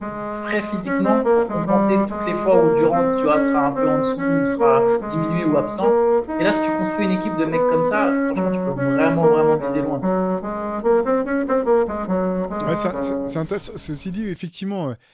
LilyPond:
\new Staff \with { instrumentName = "bassoon" } { \time 4/4 \tempo 4 = 144 gis2 cis'8 c'8 ais8 gis8 | g4 gis4 ais4 c'4 | cis'4 c'4 cis'4 ais4 | gis2 ais4 dis'4~ |
dis'2 b4 cis'4 | fis4 cis'4 ais4 cis4 | fis4 gis4 ais8 c'8 cis'8 c'8 | ais8 gis8 fis4 gis4 cis4 | }